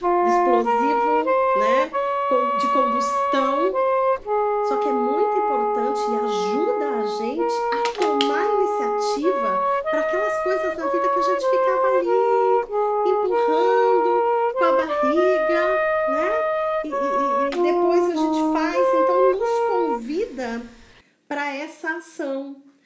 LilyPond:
\new Staff \with { instrumentName = "saxophone" } { \time 4/4 \tempo 4 = 96 f'4 ais'4 c''4 cis''4~ | cis''2 c''8. gis'4~ gis'16~ | gis'2.~ gis'8. ais'16~ | ais'8. gis'2 cis''4 dis''16~ |
dis''4~ dis''16 cis''4 c''4 ais'8.~ | ais'16 gis'4 ais'2 c''8 d''16~ | d''16 dis''2~ dis''8. cis''4 | f'4 dis'4 c''4 ais'4 | }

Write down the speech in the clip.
explosivo, né? De combustão, só que é muito importante e ajuda a gente a tomar iniciativa para aquelas coisas na vida que a gente ficava ali empurrando com a barriga, né? E, e, e depois a gente faz, então nos convida para essa ação,